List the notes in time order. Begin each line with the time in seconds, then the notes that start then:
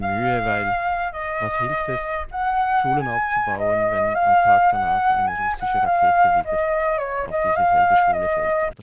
0.01 F5
1.12 D#5
2.31 F#5
2.99 G#5
3.57 D#5
4.14 F5
4.72 F#5
5.27 G#5
5.60 F#5
5.85 F5
6.44 D#5
6.98 C#5
7.30 D#5
7.56 F5
8.12 D#5